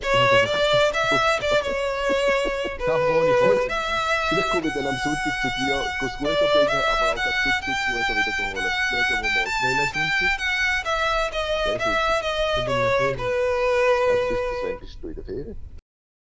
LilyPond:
\new Staff \with { instrumentName = "violin" } { \time 4/4 \tempo 4 = 130 cis''4 d''4 e''4 d''8 cis''8~ | cis''2 b'2 | e''2 fis''2~ | fis''4. d''4 e''4 fis''8~ |
fis''8 g''2 fis''4. | g''8 a''4 g''4 fis''4 e''8~ | e''8 dis''4 e''4 dis''4 cis''8~ | cis''8 b'2.~ b'8 | }